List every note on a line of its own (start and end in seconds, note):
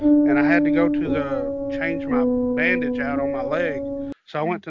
0.00 1.03 D4
1.07 2.09 C#4
2.09 3.12 B3
3.12 4.12 C#4